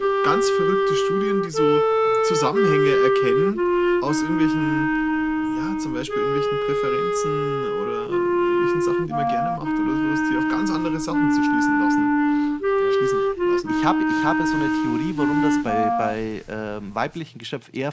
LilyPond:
\new Staff \with { instrumentName = "clarinet" } { \time 4/4 \tempo 4 = 119 g'2. a'4~ | a'4 g'2 f'4 | dis'1 | gis'1 |
f'2 ais4 dis'4~ | dis'2 d'2~ | d'4 g'4. f'8 dis'4~ | dis'2 d'4 ais4 | }